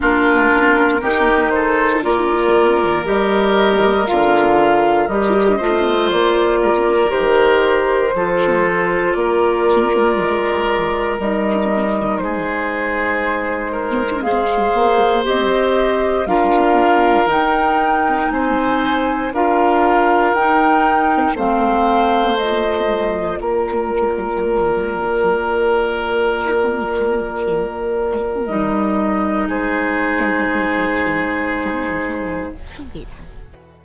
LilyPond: <<
  \new Staff \with { instrumentName = "flute" } { \time 4/4 \tempo 4 = 59 ais'4. c''8 d''4 dis''4 | f''4 dis''4 d''4 c''4~ | c''4 d''2 dis''4 | c''2 f''4 dis''4 |
f''4 g''4 gis''4 f''4 | g''4 f''4 dis''4 d''4~ | d''1 | dis''4 c''2. | }
  \new Staff \with { instrumentName = "oboe" } { \time 4/4 f'4 g'8 a'8 ais'2~ | ais'4. c''4 ais'4. | a'4 ais'2. | gis'4. ais'8 c''2 |
ais'2 c''4 ais'4~ | ais'4 c''2 ais'4~ | ais'1~ | ais'4 gis'2. | }
  \new Staff \with { instrumentName = "clarinet" } { \time 4/4 d'4 dis'4 f'4 g'4 | f'4 g'8 f'4. g'4 | f'2. dis'4~ | dis'2 gis'4 g'4 |
f'4 dis'2 f'4 | dis'4 c'4 f'2~ | f'1 | dis'1 | }
  \new Staff \with { instrumentName = "bassoon" } { \time 4/4 ais4 dis4 ais4 g4 | d4 g8 a8 ais4 dis4 | f4 ais4 gis4 g4 | gis2~ gis8 ais8 c'4 |
d'4 dis'4 c'4 d'4 | dis'4 a2 ais4~ | ais1 | g4 gis2. | }
>>